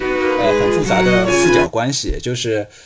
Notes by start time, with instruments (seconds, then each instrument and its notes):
0.00 cello B3, viola D#4, violin F#4 B4
0.19 cello A#3
0.42 cello G#3, violin G#4
0.63 viola F4
0.85 cello F#3, viola F#4, violin A#4 F#5
1.06 violin D#5
1.24 cello C#3, viola F4, violin C#5 G#5
1.47 violin B4